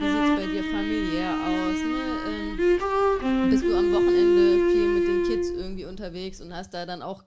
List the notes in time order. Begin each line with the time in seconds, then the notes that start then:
0.00 D4
0.40 D#4
2.58 F4
2.80 G4
3.20 C4
3.62 F4